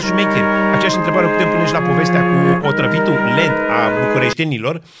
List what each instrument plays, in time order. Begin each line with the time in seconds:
0.00 cello G3, horn D#4, trumpet A#4 C#5
0.87 cello G#3, trumpet G#4 C5
1.74 cello F3, horn F4, trumpet C#5
2.61 cello G3, horn D#4, trumpet A#4
3.47 cello G#3, trumpet B4
3.95 trumpet G#4